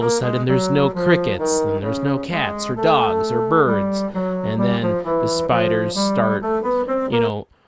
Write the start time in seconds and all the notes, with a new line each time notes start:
0.00 A#3
0.21 G#3
0.48 F#3
0.94 F3
1.38 D#3
1.80 C#3
2.31 G#3
2.75 A3
3.65 G3
4.13 F#3
4.57 G3
4.81 F3
5.03 E3
5.50 F3
5.94 G3
6.41 A3
6.62 B3
6.87 C4
7.11 A#3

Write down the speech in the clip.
of a sudden there's no crickets, then there's no cats or dogs or birds, and then the spiders start, you know,